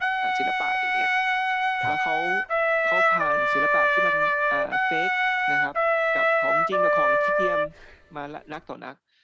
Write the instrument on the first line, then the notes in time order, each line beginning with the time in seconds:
trumpet
0.00 F#5
2.49 E5
3.19 D5
4.71 F#5
5.74 E5
6.71 D5